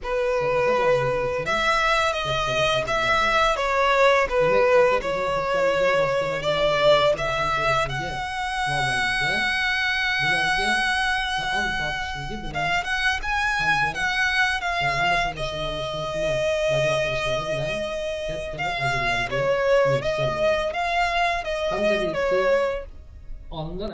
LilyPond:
\new Staff \with { instrumentName = "violin" } { \time 4/4 \tempo 4 = 84 b'2 e''4 dis''4 | e''4 cis''4 b'4 cis''4~ | cis''4 d''4 e''4 fis''4~ | fis''1~ |
fis''4. f''8 fis''8 gis''4 fis''8~ | fis''8 f''4 dis''2~ dis''8~ | dis''2 f''4 cis''4 | dis''4 f''4 dis''4 cis''4 | }